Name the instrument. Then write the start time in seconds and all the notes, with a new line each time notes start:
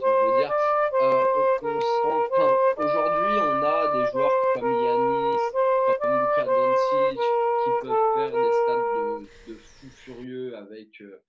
saxophone
0.00 C5
0.46 D5
0.91 C5
1.61 A#4
2.29 C5
2.76 D5
4.12 C5
4.59 A#4
5.52 C5
5.98 D5
6.45 C5
7.14 A#4
7.86 A4
8.30 A#4